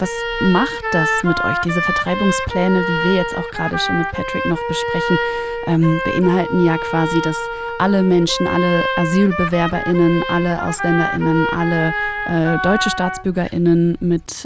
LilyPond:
\new Staff \with { instrumentName = "oboe" } { \time 4/4 \tempo 4 = 145 ais'2 a'4 f'4 | d''4 c''4 ais'2~ | ais'8 gis'8 g'4 c''4 ais'4~ | ais'2 c''4 ais'4~ |
ais'1 | c''2~ c''8 d''8 dis''8 gis'8 | c''4. f'16 gis'16 g'4 ais'4 | gis'2 fis'2 | }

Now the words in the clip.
was macht das mit euch? Diese Vertreibungspläne, wie wir jetzt auch gerade schon mit Patrick noch besprechen, ähm, beinhalten ja quasi, dass alle Menschen, alle AsylbewerberInnen, alle AusländerInnen, alle äh, deutsche StaatsbürgerInnen mit